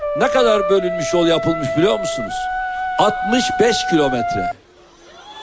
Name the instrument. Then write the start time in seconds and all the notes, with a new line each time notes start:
flute
0.00 D5
0.76 E5
2.27 F#5
4.16 F5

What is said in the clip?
ne kadar bölünmüş yol yapılmış biliyor musunuz? 65 kilometre.